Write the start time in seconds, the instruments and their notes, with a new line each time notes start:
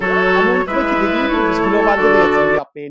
0.00 bassoon F#3, clarinet F#4, oboe A4, flute C#5
0.66 bassoon G#3, clarinet E4, oboe B4, flute E5
1.28 bassoon A3, flute C#5
1.62 oboe A4
1.93 bassoon D3, clarinet F#4, flute D5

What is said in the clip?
olarak. Ama unutma ki dediğim gibi biz globalde de yatırım yapmaya